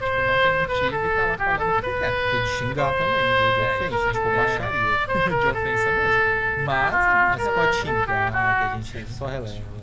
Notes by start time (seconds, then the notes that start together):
0.00 C5
0.68 B4
0.91 A4
1.38 G4
1.58 A4
1.82 B4
2.76 C5
3.91 A#4
4.13 A4
4.61 D5
5.07 C5
5.30 A#4
5.53 A4
6.70 G4
6.90 F4
7.38 A#4
7.86 A4
8.07 G4
8.33 F#4